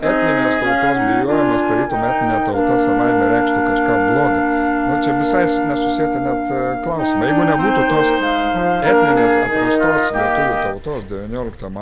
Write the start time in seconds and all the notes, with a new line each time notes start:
0.00 C4 D#4 G#4 D#5
0.60 C#4 F5
0.92 D#4 F#5
1.25 D4 F4 A#4 G#5
1.90 D#4 G5
2.51 A#3 D4 F5
6.94 D#4 G5
7.26 D4
7.56 C4 C5
7.87 A#3
8.19 G#3 F5
8.53 F3
8.83 A#3 D4 A#4
9.14 G#4
9.46 D#3 D#4 D#5
9.78 F4
10.11 A#3 G4